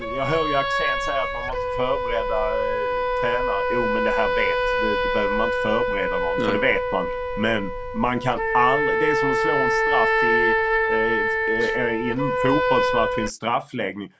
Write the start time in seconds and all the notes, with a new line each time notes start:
0.00 C#5
1.52 B4
8.36 A4
12.17 B4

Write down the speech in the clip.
Jag hör ju Axén säga att man måste förbereda eh, tränare. Jo men det här vet, det, det behöver man inte förbereda någon. Nej. För det vet man. Men man kan aldrig, det är som att slå en straff i, eh, eh i en fotbollsmatch i en straffläggning.